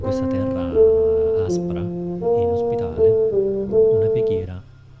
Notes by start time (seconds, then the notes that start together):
0.02 C4
0.73 A3
1.46 F3
2.21 A#3
2.96 A3
3.31 G3
3.71 A3